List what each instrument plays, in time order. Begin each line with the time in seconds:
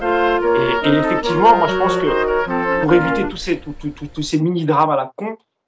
0.00 bassoon A3, clarinet F4, oboe C5, flute F5
0.40 bassoon A#3, oboe A#4, flute C#5
0.79 bassoon C4, clarinet D#4, flute D#5
1.02 oboe A4
1.21 bassoon A#3, clarinet F4, oboe A#4, flute C#5
1.43 bassoon G#3, flute C5
1.64 bassoon F#3, clarinet F#4, flute C#5
1.83 bassoon F3
2.05 bassoon D#3, oboe C5, flute D#5
2.27 oboe A#4, flute C#5
2.45 bassoon F3, clarinet C4, oboe A4, flute C5
2.67 clarinet C#4
2.78 clarinet D#4
2.87 bassoon A#2, clarinet D4, oboe F4, flute A#4
2.98 clarinet C#4
3.20 clarinet D4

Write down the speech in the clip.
Et, et effectivement, moi je pense que pour éviter tous ces, tous, tous, tous- tous ces mini drames à la con,